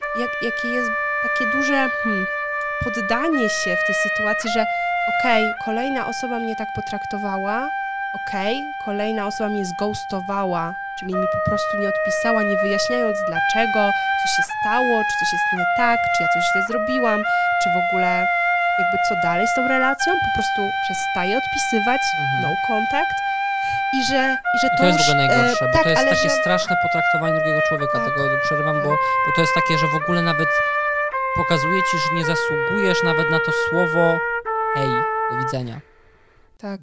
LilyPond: \new Staff \with { instrumentName = "trumpet" } { \time 4/4 \tempo 4 = 54 d''2. dis''4 | f''4 g''2.~ | g''2 dis''2 | g''4 gis''4 f''4 dis''8 f''8~ |
f''2 g''2~ | g''2 f''4 dis''4 | f''8 dis''8 d''4 c''4 d''4 | c''4 ais'2 a'4 | }